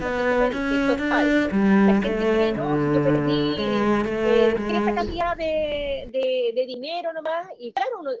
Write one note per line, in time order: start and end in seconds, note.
0.00 0.51 B3
0.52 0.98 C#4
0.98 1.49 D4
1.51 2.02 G3
2.04 2.55 A3
2.56 3.56 D3
3.56 4.05 G#3
4.05 4.56 A3
4.56 5.07 G#3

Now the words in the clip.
lo que tú pediste, eso es falso. La gente cree, no, si yo pedí eh, cierta cantidad de, de, de, dinero nomás, y claro,